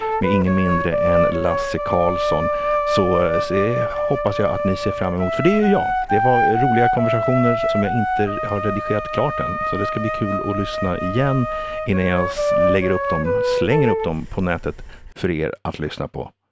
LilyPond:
\new Staff \with { instrumentName = "flute" } { \time 4/4 \tempo 4 = 136 a'8 b'8 cis''4 d''4 cis''4 | d''1~ | d''2.~ d''8. e''16~ | e''8. fis''4 g''4 fis''4 e''16~ |
e''4.~ e''16 fis''4 dis''4~ dis''16~ | dis''1~ | dis''2. cis''4 | d''4 cis''4 b'4 a'4 | }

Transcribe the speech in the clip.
med ingen mindre än Lasse Karlsson. Så, så det hoppas jag att ni ser fram emot, för det är ju jag. Det var roliga konversationer som jag inte har redigerat klart än, så det ska bli kul att lyssna igen innan jag lägger upp dem, slänger upp dem på nätet för er att lyssna på.